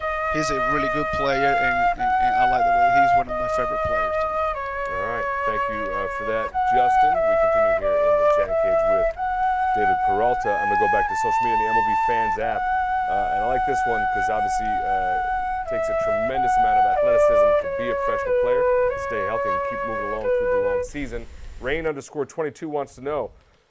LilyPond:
\new Staff \with { instrumentName = "flute" } { \time 4/4 \tempo 4 = 92 dis''2 f''4 fis''4 | f''4 dis''2 cis''4~ | cis''2 fis''4 e''4 | d''4 e''4 fis''2 |
gis''4 a''2 fis''4~ | fis''1 | e''4 fis''4 d''4 cis''4 | b'4 cis''2 b'4 | }